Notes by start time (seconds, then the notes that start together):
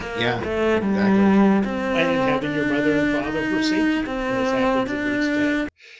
0.00 A#3
0.44 A3
0.81 G3
1.64 C4
2.42 D4
3.23 D#4
4.06 C4
4.86 D4